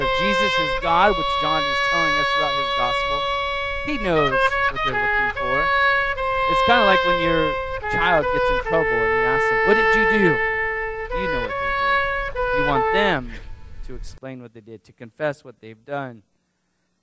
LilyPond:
\new Staff \with { instrumentName = "oboe" } { \time 4/4 \tempo 4 = 146 c''2 cis''2~ | cis''1~ | cis''2 dis''8 c''8 cis''8 dis''8 | gis'4 cis''2 c''4~ |
c''2. gis'4 | b'4 a'2.~ | a'2. b'4 | cis''2 b'4 a'4 | }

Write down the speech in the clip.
If Jesus is God, which John is telling us throughout his gospel, he knows what they're looking for. It's kind of like when your child gets in trouble and you ask them, What did you do? You know what they did. You want them to explain what they did, to confess what they've done.